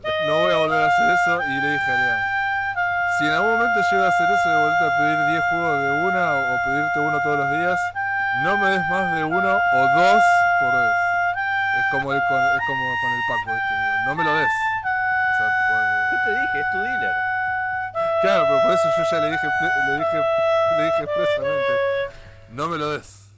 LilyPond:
\new Staff \with { instrumentName = "clarinet" } { \time 4/4 \tempo 4 = 87 dis''4 f''4 g''2 | f''1~ | f''2.~ f''8 g''8~ | g''4. f''2~ f''8~ |
f''8 g''4 f''8. ais''4~ ais''16 g''8~ | g''8 a''4 fis''2~ fis''8~ | fis''2 e''2 | fis''4 e''4. d''8 cis''4 | }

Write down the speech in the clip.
no voy a volver a hacer eso. Y le dije a Lean, si en algún momento llego a hacer eso de volverte a pedir 10 juegos de una o, o pedirte uno todos los días, no me des más de uno o dos por vez. Es como el con, es como con el Paco, ¿viste? Digo, no me lo des. O sea, pues, Yo te dije, es tu dealer. claro, pero por eso yo ya le dije le dije Le dije expresamente, no me lo des.